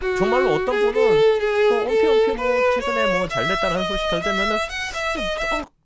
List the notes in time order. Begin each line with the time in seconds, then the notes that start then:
0.01 F#4
0.69 G#4
0.94 A4
1.39 G#4
1.88 A4
2.37 B4
2.80 C#5
3.30 E5
3.76 D#5
4.22 E5
4.69 F#5
4.93 E5
5.16 D#5
5.38 E5